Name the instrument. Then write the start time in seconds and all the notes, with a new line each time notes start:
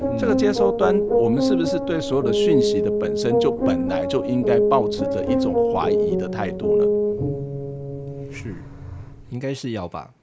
tuba
0.00 C#4
0.27 C4
0.55 A#3
0.79 G#3
1.09 A#3
1.36 C4
1.62 C#4
2.21 G#3
3.30 A#3
3.60 C4
3.86 C#4
4.41 G#3
4.98 C#4
5.27 C4
5.52 A#3
5.83 G#3
6.08 F#3
6.61 G#3
7.19 C#3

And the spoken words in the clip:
这个接收端，我们是不是对所有的讯息的本身就本来就应该抱持着一种怀疑的态度呢？是，应该是要吧。